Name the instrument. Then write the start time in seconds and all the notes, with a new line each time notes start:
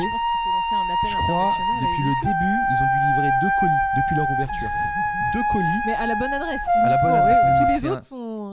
flute
0.00 A#5
2.23 G5
4.46 G#5
6.66 F5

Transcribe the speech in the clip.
Je pense qu'il faut lancer un appel je crois, international. depuis le début, ils ont dû livrer deux colis depuis leur ouverture. deux colis. Mais à la bonne adresse. À la bonne adresse. Non, Tous les autres un- sont.